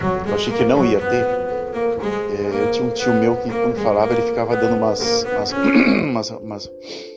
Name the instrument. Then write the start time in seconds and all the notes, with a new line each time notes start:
double bass
0.01 F#3
0.25 G#3
0.50 A#3
0.77 F#3
0.99 B3
1.73 A#3
2.02 G#3
2.51 A#3
2.98 B3
3.50 A#3
3.76 G#3
4.01 A#3
4.50 B3
5.02 A#3
5.24 B3
5.50 C#4